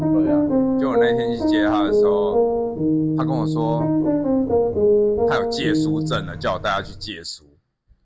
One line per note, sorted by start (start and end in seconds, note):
0.00 0.23 D#4
0.26 0.49 D4
0.49 0.92 C4
0.92 1.38 A#3
1.40 1.86 D#4
1.86 2.32 G#3
2.32 2.76 A#3
2.76 3.79 D#3
3.79 4.02 D#4
4.05 4.23 D4
4.23 4.46 C4
4.49 4.72 A#3
4.75 5.17 G#3
5.17 5.61 A#3
5.61 6.07 D#3